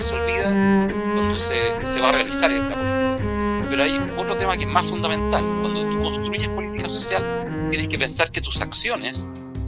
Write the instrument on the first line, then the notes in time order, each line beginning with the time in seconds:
cello
0.00 A#3
0.43 G3
0.91 G#3
1.36 A#3
1.81 C4
2.27 C#4
2.72 C4
3.21 G#3
3.64 C#4
4.08 A#3
4.53 G#3
7.01 A#3
7.47 D#3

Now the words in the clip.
se olvida cuando se, se va a realizar la política. Pero hay otro tema que es más fundamental. Cuando tú construyes política social, tienes que pensar que tus acciones